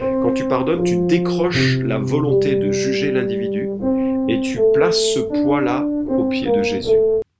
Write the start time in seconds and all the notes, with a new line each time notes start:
0.00 C4
0.77 F3
1.53 C3
2.28 G3
3.81 C4
4.56 A3
5.30 D4
6.08 C4
6.45 A#3
6.85 A3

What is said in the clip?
quand tu pardonnes, tu décroches la volonté de juger l'individu et tu places ce poids-là au pied de Jésus.